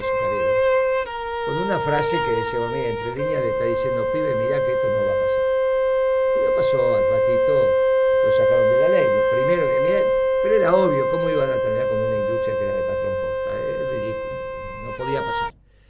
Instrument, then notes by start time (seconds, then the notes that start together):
violin
0.00 C5
1.05 A#4
3.18 C5
14.99 A#4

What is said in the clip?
azucarero, con una frase que decía, mira, entre líneas le está diciendo, pibe, mira que esto no va a pasar. Y no pasó, al ratito lo sacaron de la ley. Lo primero, pero era obvio cómo iban a terminar con una industria que era de patrón Costa. Es ridículo, no podía pasar.